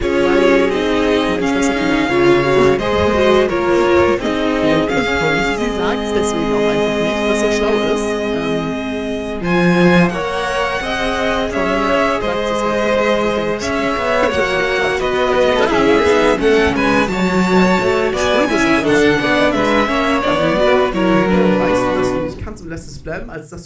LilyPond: <<
  \new Staff \with { instrumentName = "violin" } { \time 4/4 \tempo 4 = 86 cis''4 dis''4 f''2 | dis''4 cis''4 dis''4 f''4 | dis''1~ | dis''4. gis''4 fis''4.~ |
fis''8 e''4 dis''2 e''8~ | e''8 fis''4 dis''4 e''4 fis''8 | gis''8 a''4. gis''4 fis''4 | e''4 d''4 cis''8 b'4. | }
  \new Staff \with { instrumentName = "violin" } { \time 4/4 gis'2. cis''4 | c''4 ais'4 gis'2~ | gis'1~ | gis'4. c''4 cis''4 dis''8~ |
dis''8 cis''4 c''2 cis''8~ | cis''4. b'8. a'16 gis'4 a'8 | b'8 cis''4. d''8 e''8 a'8 d''8 | b'8 cis''4 b'8 ais'4 fis'4 | }
  \new Staff \with { instrumentName = "viola" } { \time 4/4 f'4 dis'4 cis'8 dis'8 f'8 fis'8 | gis'8 fis'8 f'4 dis'4 cis'4 | c'1~ | c'4. f'4 ais'4 gis'8~ |
gis'1~ | gis'8 fis'2 e'8 dis'8 cis'8~ | cis'8 fis'2 e'8 d'4~ | d'8 cis'8 d'16 e'16 fis'8 e'8 d'4. | }
  \new Staff \with { instrumentName = "cello" } { \time 4/4 cis'4 c'4 cis'4 cis4 | gis4 ais4 c'4 cis'4 | gis1~ | gis4. f4 ais4 c'8~ |
c'8 cis'4 gis2 cis'8 | b8 ais4 b4 cis'8 b8 a8 | gis8 fis4 a8 b8 cis'8 d'8 b8 | gis8 ais8 b4 fis4 b,4 | }
>>